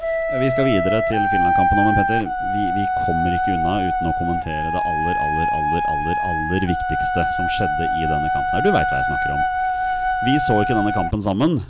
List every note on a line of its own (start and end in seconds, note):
0.00 1.11 E5
1.11 2.22 G5
2.23 4.43 F#5
4.43 6.65 G#5
6.65 11.10 F#5